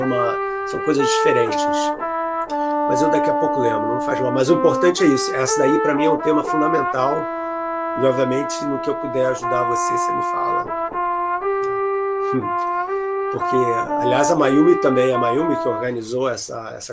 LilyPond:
\new Staff \with { instrumentName = "trombone" } { \time 4/4 \tempo 4 = 121 g'2 a'4 d'4 | e'4 d'2.~ | d'4 c'4 g'4 a'4 | d'8 e'8 f'4 e'2~ |
e'2. f'4~ | f'4. e'8 f'4 g'4~ | g'4 f'4 g'4 f'4 | d'4 g'4. f'8 e'4 | }